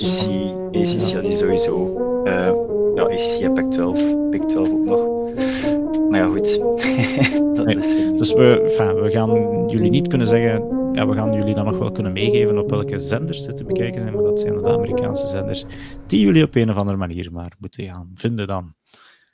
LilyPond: \new Staff \with { instrumentName = "tuba" } { \time 4/4 \tempo 4 = 123 fis4. f8 fis8 gis8 ais8 fis8 | b4 ais8 gis8 ais4 c'4 | d'4 dis'4 ais4 c'8 d'8 | dis'4 gis8 ais8 c'4 d'4 |
dis'4 a2 ais4 | f4 ais4 c'4 cis'4 | fis4 gis4 cis2 | fis4 gis4 ais8 b8 cis'4 | }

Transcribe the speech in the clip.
ACC, van- ACC ja. had die sowieso. Eh, ja, ACC en Pac-12, Pac-12 ook nog. Maar ja, goed. dat Nee, is niet. Dus we, enfin, we gaan jullie niet kunnen zeggen, ja, we gaan jullie dan nog wel kunnen meegeven op welke zenders dit te bekijken zijn, maar dat zijn de Amerikaanse zenders die jullie op een of andere manier maar moeten gaan vinden dan.